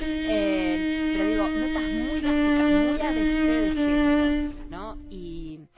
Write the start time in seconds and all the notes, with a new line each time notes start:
0.00 D#4
2.22 D4
3.01 D#4
3.75 D4